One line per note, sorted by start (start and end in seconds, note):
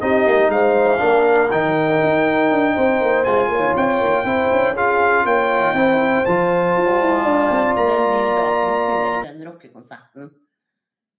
0.00 0.26 C4
0.00 0.98 D#4
0.00 0.51 G4
0.00 0.50 D#5
0.26 0.49 A#3
0.49 0.99 G#3
0.49 1.00 C5
0.49 1.51 F5
0.98 1.51 A#3
0.98 1.48 D4
0.98 2.74 A#4
1.51 2.01 D#3
1.51 3.25 D#4
1.51 3.24 G5
2.03 2.51 D#4
2.51 2.76 D4
2.74 3.00 C4
2.74 3.49 C5
3.00 3.25 A#3
3.24 3.48 G#3
3.24 4.25 F4
3.24 3.74 G#5
3.48 3.73 A#3
3.48 4.24 C#5
3.76 4.01 C4
3.76 4.76 G5
4.01 4.24 A#3
4.24 4.49 C4
4.24 4.75 E4
4.24 4.73 C5
4.51 5.24 C#4
4.73 5.75 F4
4.73 5.23 G#4
4.73 5.26 F5
5.24 5.73 A#3
5.24 5.74 C#5
5.24 6.25 G5
5.73 6.23 C4
5.73 6.25 E4
5.73 7.23 C5
6.25 6.76 F3
6.25 9.24 F4
6.25 7.75 A5
6.76 7.01 F4
7.01 7.24 E4
7.23 7.49 D4
7.23 9.23 D5
7.50 7.75 C4
7.76 9.24 A#3
7.76 9.24 A#5